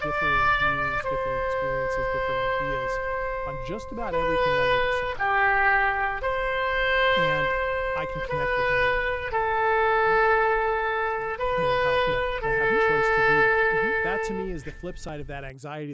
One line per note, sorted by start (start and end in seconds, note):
0.00 1.03 D5
1.03 4.11 C5
4.11 5.14 B4
5.18 6.21 G4
6.21 8.28 C5
8.28 9.32 B4
9.32 11.38 A4
11.38 12.41 B4
12.41 14.48 A4